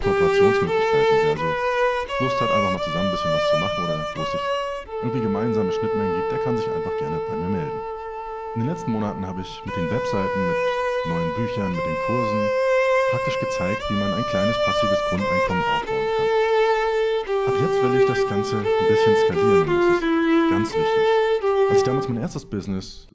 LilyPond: \new Staff \with { instrumentName = "violin" } { \time 4/4 \tempo 4 = 87 g'4 a'4 b'4 cis''4 | d''2 cis''4 a'4~ | a'1~ | a'2 b'2~ |
b'4 c''2. | d''2 c''8 ais'8 a'4~ | a'4 g'2 a'4 | g'8 f'8 e'4 a'4 g'4 | }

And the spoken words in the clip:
Kooperationsmöglichkeiten. Wer also Lust hat, einfach mal zusammen ein bisschen was zu machen oder wo es sich irgendwie gemeinsame Schnittmengen gibt, der kann sich einfach gerne bei mir melden. In den letzten Monaten habe ich mit den Webseiten, mit neuen Büchern, mit den Kursen praktisch gezeigt, wie man ein kleines passives Grundeinkommen aufbauen kann. Ab jetzt will ich das Ganze ein bisschen skalieren und das ist ganz wichtig. Als ich damals mein erstes Business